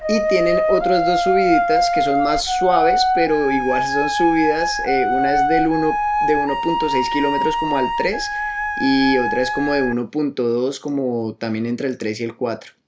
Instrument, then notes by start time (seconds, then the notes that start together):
flute
0.00 D#5
0.80 F5
2.44 F#5
3.25 G#5
4.85 F#5
5.68 G#5
6.46 A#5
8.11 G#5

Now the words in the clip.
Y tienen otras dos subiditas que son más suaves, pero igual son subidas. Eh, una es del 1 de 1.6 kilómetros como al 3 y otra es como de 1.2 como también entre el 3 y el 4.